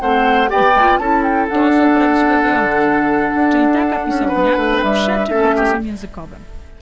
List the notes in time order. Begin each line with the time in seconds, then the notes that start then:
0.00 A3 C4 C5 F#5
0.47 B3 G4 D5 G5
0.79 F4
0.97 C#4 E4 A4 A5
1.23 G5
1.48 D4 F#5
2.45 D3
3.34 D4
4.08 C#4
4.27 B3 B4
4.56 A3
4.80 G3 E5
5.28 A3 C#4 A4
5.56 G4